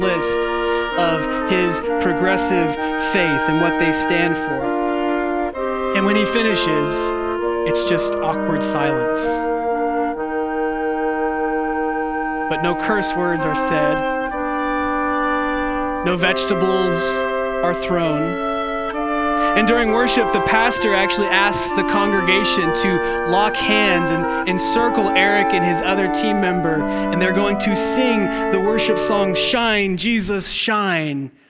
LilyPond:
<<
  \new Staff \with { instrumentName = "flute" } { \time 4/4 \tempo 4 = 65 d''4 dis''4 f''4 g''4~ | g''4 f''4 dis''2 | d''4 dis''4 f''4 g''4~ | g''1~ |
g''4. e''2~ e''8~ | e''8 f''4 g''4 a''4.~ | a''8 g''2 a''8 g''4 | fis''4 e''2 d''4 | }
  \new Staff \with { instrumentName = "oboe" } { \time 4/4 ais'4. a'8 ais'2~ | ais'2 c''2 | ais'1~ | ais'2~ ais'8 c''4 d''8~ |
d''4. c''2 e''8~ | e''8 d''4 c''2 d''8~ | d''4. c''8. ais'16 a'4.~ | a'4 b'4 a'2 | }
  \new Staff \with { instrumentName = "clarinet" } { \time 4/4 f'4 dis'4 d'4 dis'4~ | dis'4 f'4 g'4 f'4~ | f'4 dis'4. d'8 dis'4~ | dis'2.~ dis'8 d'8~ |
d'4. g'2 a'8~ | a'4. g'4 f'4.~ | f'4. e'2~ e'8~ | e'8 d'4 cis'16 b16 cis'4 fis'4 | }
  \new Staff \with { instrumentName = "bassoon" } { \time 4/4 ais4 c'4 ais4 dis'4~ | dis'4 d'4 c'4 a4 | ais8 gis8 g8 dis8 ais4 dis4~ | dis4. dis'4 c'4 b8~ |
b4. c'2 cis'8~ | cis'8 d'4 e'4 f'8 e'8 d'8 | c'8 ais4 c'4 cis'4. | d'4 g4 a4 d4 | }
>>